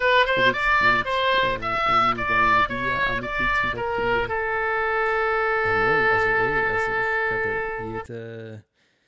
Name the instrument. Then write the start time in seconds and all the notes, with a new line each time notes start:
oboe
0.00 B4
0.26 C5
0.52 D5
1.04 C5
1.61 E5
2.17 D5
2.68 C#5
3.22 D5
3.76 A#4
4.28 A4